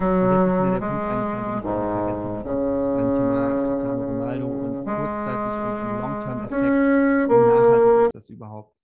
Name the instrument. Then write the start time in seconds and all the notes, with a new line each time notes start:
bassoon
0.00 F#3
0.80 G#3
1.63 G#2
2.44 C#3
4.85 G#3
6.50 C#4
7.28 A#3